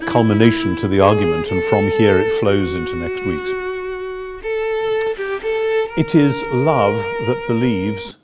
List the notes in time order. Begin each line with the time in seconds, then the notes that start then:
0.00 E4
0.98 G#4
1.47 A4
2.45 F#4
4.42 A4
5.16 G4
5.42 A4
5.88 A#4